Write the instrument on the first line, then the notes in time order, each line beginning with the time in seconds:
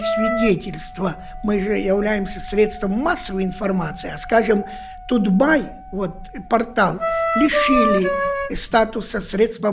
flute
0.00 E5
0.49 F#5
6.99 E5
7.52 D5
8.03 C#5